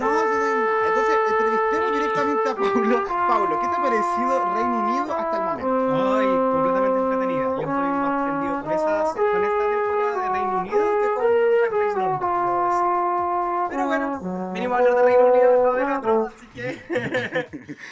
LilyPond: \new Staff \with { instrumentName = "trombone" } { \time 4/4 \tempo 4 = 118 a'1~ | a'4 g'4 f'2~ | f'2 e'4 c'4~ | c'2. cis'4~ |
cis'4 dis'4 gis'2 | fis'4 gis'4 ais'4 gis'8 fis'8 | f'2. cis'4 | fis4 b2 cis'8 a8 | }